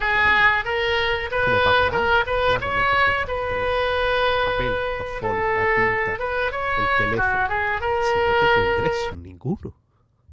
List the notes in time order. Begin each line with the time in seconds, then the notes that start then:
0.00 G#4
0.64 A#4
1.31 B4
1.91 A#4
2.26 B4
2.61 C#5
3.27 B4
5.22 A4
6.19 B4
6.51 C#5
7.17 F#4
7.48 G#4
7.81 A#4